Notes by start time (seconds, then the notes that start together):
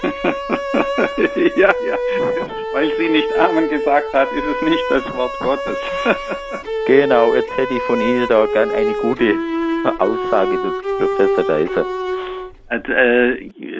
0.00 C#5
1.66 B4
2.48 A4
4.14 B4
4.97 C#5
6.65 A4
7.47 B4
8.33 G#4
9.18 E4
10.00 F#4
10.83 G4
11.67 F#4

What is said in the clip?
ja, ja, weil sie nicht Amen gesagt hat, ist es nicht das Wort Gottes. genau, jetzt hätte ich von Ihnen da gern eine gute Aussage dazu, Professor Deiser. Äh,